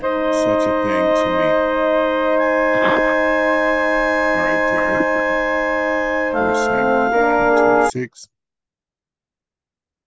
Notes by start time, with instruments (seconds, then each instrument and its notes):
0.00 bassoon G#3, horn D#4, flute C5, clarinet D#5
2.38 clarinet G#5
6.32 bassoon A3, clarinet F5
6.72 horn C4
7.10 bassoon A#3, horn D4, flute A#4
7.51 flute G#4